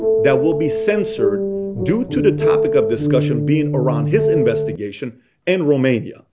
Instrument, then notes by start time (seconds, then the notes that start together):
tuba
0.00 A3
1.17 G3
1.78 F#3
2.09 D3
2.39 A3
2.97 D3
4.16 A3